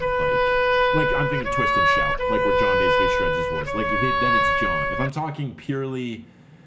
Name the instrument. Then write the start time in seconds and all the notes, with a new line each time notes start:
oboe
0.00 B4
1.44 C#5
2.18 B4
3.66 C#5